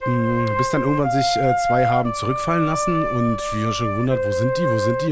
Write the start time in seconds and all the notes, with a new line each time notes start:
0.00 C5
1.03 F5
2.03 D5
4.08 C5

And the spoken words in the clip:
Mhm, bis dann irgendwann sich äh, zwei haben zurückfallen lassen und wir haben schon gewundert, wo sind die, wo sind die?